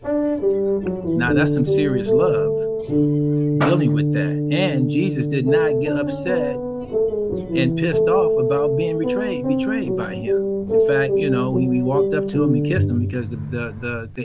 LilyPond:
\new Staff \with { instrumentName = "tuba" } { \time 4/4 \tempo 4 = 146 d'4 g4 fis8 e8 d4 | g4 a2 d4~ | d1~ | d4~ d16 a4 d'8 cis'8 b8.~ |
b8. a8 gis8 fis8 e4 a8.~ | a2 b4 c'4 | fis4 g4 a4 g4 | fis4 g4 d4 g,4 | }